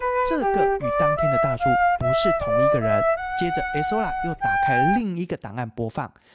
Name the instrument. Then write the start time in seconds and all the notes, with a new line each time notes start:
flute
0.00 B4
0.41 G4
0.81 D5
1.16 E5
1.59 F5
2.00 E5
2.39 D5
2.80 E5
3.16 F#5
4.40 G5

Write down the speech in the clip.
这个与当天的大叔不是同一个人。接着，Asola 又打开另一个档案播放，